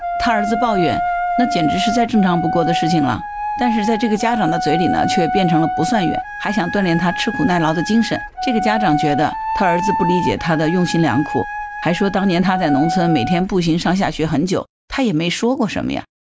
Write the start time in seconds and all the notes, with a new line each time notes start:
0.00 F5
2.10 F#5
3.14 G#5
4.16 F#5
6.22 G#5
8.34 F#5
9.30 A5
10.36 G#5
12.42 F#5